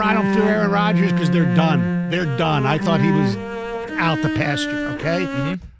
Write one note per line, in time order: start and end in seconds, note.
0.00 0.54 G3
0.54 2.20 F3
2.22 2.49 A#3
2.50 2.78 G#3
2.79 3.32 G3
3.32 3.88 A#3
3.88 4.41 D#4
4.41 4.97 D4
5.02 5.55 C#4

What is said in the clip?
I don't fear Aaron Rodgers because they're done. They're done. I thought he was out the pasture. Okay, mm-hmm.